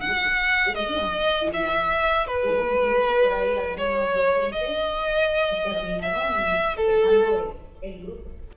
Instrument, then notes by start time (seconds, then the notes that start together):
violin
0.00 F#5
0.75 D#5
1.53 E5
2.26 B4
3.77 C#5
4.52 D#5
6.01 E5
6.76 A4